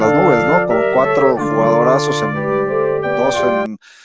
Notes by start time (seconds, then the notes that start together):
0.00 D3 A4 D5 F5
0.37 F3
0.69 G3 A#4 E5
1.00 A3 A4 C#5
1.18 G4
1.32 D3 F4 A4 D5
2.33 G3 G4 B4
2.67 A3 C5
3.02 B3 D5 G5
3.32 G3 F4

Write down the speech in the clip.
las nubes, ¿no? Con cuatro jugadorazos, en, en dos en,